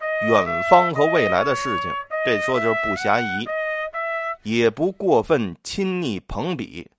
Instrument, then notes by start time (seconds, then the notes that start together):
trumpet
0.00 D#5
0.46 E5
0.95 D#5
1.37 C#5
2.10 D#5
2.54 E5
2.96 F#5
3.45 D#5
3.93 E5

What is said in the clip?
远方和未来的事情。这说就是不暇疑，也不过分亲昵朋比。